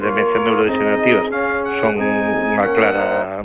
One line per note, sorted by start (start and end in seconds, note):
0.00 0.66 A#3
0.00 0.65 F4
0.00 0.66 A#4
0.00 0.66 C#5
0.66 1.29 C4
0.66 1.30 D#4
0.66 2.62 G#4
0.66 1.31 D#5
1.29 1.95 C#4
1.29 1.96 C#4
1.29 1.63 F5
1.64 1.97 F#5
1.97 2.63 C4
1.97 2.62 D#4
1.97 2.61 G#5
2.61 3.25 A#3
2.61 2.94 C#4
2.61 2.95 A#4
2.61 3.25 F#5
2.96 3.25 D#4
2.96 3.25 C5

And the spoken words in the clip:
demencias neurodegenerativas son unha clara